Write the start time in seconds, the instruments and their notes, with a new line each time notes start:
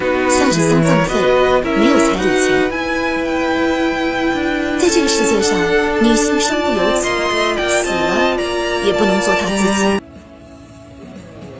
0.00 cello B3, viola D#4, violin F#4 B4
0.50 cello E3, viola E4, violin G#4
0.82 violin A#4 C#5
1.07 cello B3, viola F#4, violin B4 D#5
1.62 cello C#4, viola E4, violin A#4 E5
2.15 cello D#4, viola F#4, violin B4 F#5
2.70 viola E4, cello E4, violin G#5
3.24 violin G5
4.32 cello D4
4.83 cello C#4, violin A4 A5
5.39 viola D4, cello D4, violin F#5
5.95 violin A5
6.48 viola F4, violin D5
6.75 cello C4
7.02 cello A#3, violin D#5 C6
7.30 cello A3
7.55 cello A#3, violin D5 G5
7.83 cello C4, violin D#5 A5
8.36 cello A#3, violin D5 A#5
8.93 violin A5
9.46 cello G3, viola G4, violin A#5